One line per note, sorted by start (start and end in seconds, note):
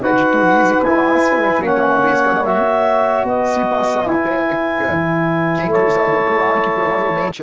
0.00 0.81 D#4
0.00 0.83 F#4
0.00 1.63 B4
0.00 0.82 F#5
0.82 1.60 E4
0.82 1.63 E4
0.82 1.64 G#5
1.60 3.23 A#3
1.60 2.44 C#4
1.60 3.27 C#5
1.60 2.44 F#5
2.44 4.07 F#4
2.44 3.25 E5
3.23 4.04 B3
3.23 5.70 B4
3.23 4.08 D#5
4.06 4.87 E4
4.06 7.31 E4
4.06 5.70 G#5
4.88 5.66 E3
5.66 7.28 A3
5.66 7.32 C#5
5.73 7.32 A5